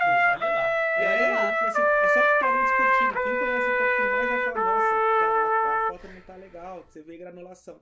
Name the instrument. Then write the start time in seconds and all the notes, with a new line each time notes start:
trumpet
0.00 F5
0.40 E5
1.74 D5
2.42 C5
3.15 B4
4.55 A4